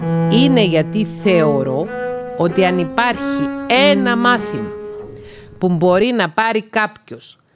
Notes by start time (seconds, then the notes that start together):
0.00 E3
1.24 A3
1.86 B3
2.51 C4
3.14 C#4
3.73 G3
4.38 G#3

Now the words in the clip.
είναι γιατί θεωρώ ότι αν υπάρχει ένα μάθημα που μπορεί να πάρει κάποιος